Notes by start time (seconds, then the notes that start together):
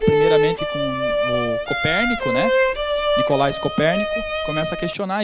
0.01 A4
0.57 D5
1.66 F5
2.19 C5
2.75 D5
3.31 D#5